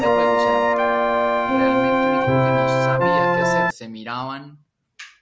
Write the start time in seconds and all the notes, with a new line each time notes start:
0.00 A#3 F4 D5 A#5
0.77 G5
1.48 C4 C5
2.26 C3 E4
2.99 F3 F4 A5
3.40 E4